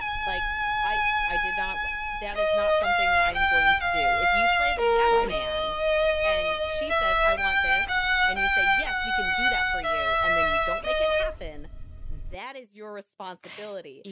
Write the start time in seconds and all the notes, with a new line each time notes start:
0.00 G#5
2.35 D#5
2.83 F5
3.34 G5
3.80 F5
4.77 A#4
5.29 D#5
6.89 E5
7.37 G5
7.88 F#5
8.35 G5
8.85 F#5
9.83 E5
10.83 D#5